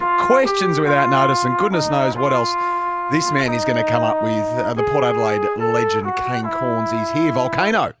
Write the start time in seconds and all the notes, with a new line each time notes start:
0.00 F4
0.45 G4
0.86 F4
1.72 D#4
2.16 F4
3.46 D#4
4.76 G#4
5.59 A4
6.04 F#4
6.44 E4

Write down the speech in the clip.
Questions without notice, and goodness knows what else this man is going to come up with. Uh, the Port Adelaide legend, Kane Cornes, is here. Volcano.